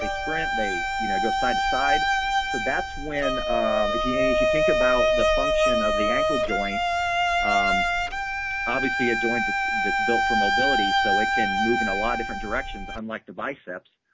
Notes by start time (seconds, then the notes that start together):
0.00 G5
3.22 D#5
6.48 F5
8.10 G5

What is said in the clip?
They sprint. They, you know, go side to side. So that's when, um, if you, if you think about the function of the ankle joint, um, obviously a joint that's, that's built for mobility, so it can move in a lot of different directions, unlike the biceps,